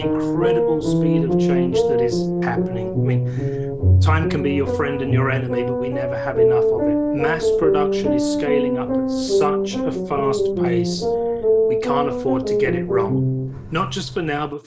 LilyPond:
\new Staff \with { instrumentName = "tuba" } { \time 4/4 \tempo 4 = 142 dis4 ais4 e4 f4 | ais4 f4 fis4 b,4 | cis4 fis,4 fis4 b4 | b,4 b4 cis'4 a4 |
d'4 ais8 a8 g4 d'4 | b4 c'4 g4 c'8 fis8 | gis8 g8 f4 ais4 a4 | b4 c'8 gis8 f8 g8 c4 | }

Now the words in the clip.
incredible speed of change that is happening. I mean, time can be your friend and your enemy, but we never have enough of it. Mass production is scaling up at such a fast pace, we can't afford to get it wrong. Not just for now, but